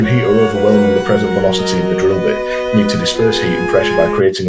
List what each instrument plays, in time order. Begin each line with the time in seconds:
0.00 cello A#3, viola F#4, violin C#5 F#5
0.54 violin B4
1.04 cello F#3, violin A#4
1.58 violin D#5
2.09 cello B3, violin B4
3.12 viola F4, violin G#4 G#5
3.70 cello G#3